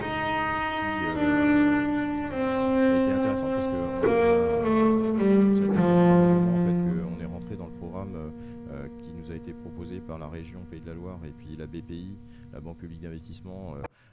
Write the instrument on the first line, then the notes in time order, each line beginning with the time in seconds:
double bass
0.00 D#4
1.15 D4
2.31 C4
4.06 A#3
4.64 A3
5.18 G3
5.76 F3
6.91 A#3